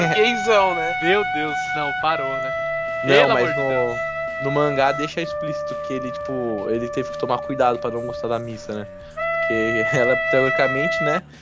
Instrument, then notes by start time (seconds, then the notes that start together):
trumpet
0.00 F#5
2.08 E5
5.11 D5
9.16 E5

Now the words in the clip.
muito gaysão, né? Meu Deus, não, parou, né? Não, Pelo mas de no, Deus. no mangá deixa explícito que ele, tipo, ele teve que tomar cuidado pra não gostar da missa, né? Porque ela, teoricamente, né?